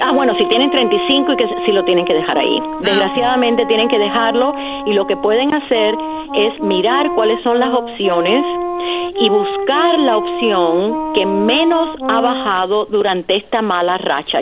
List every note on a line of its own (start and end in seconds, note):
0.00 2.28 F4
2.28 2.82 D#4
2.82 5.68 C#4
5.70 6.25 D#4
6.25 6.53 C#4
6.56 6.83 D#4
6.83 7.40 F4
7.40 7.97 A#3
7.98 9.11 F4
9.11 9.68 G4
9.68 10.82 F4
10.83 11.96 D#4
11.96 12.53 C4